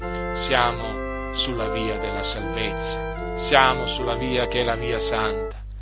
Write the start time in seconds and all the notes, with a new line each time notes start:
0.00 F3 A4 C5 F5
0.77 C4 G4 E5
1.55 A3 C4 F5
1.97 D4
2.37 E3 E4 A#4 G5
3.15 F3 A4 F5
3.55 D4
3.97 G3 A#4 E5
4.73 A3 C#4 A4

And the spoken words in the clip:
Siamo sulla via della salvezza, siamo sulla via che è la via santa,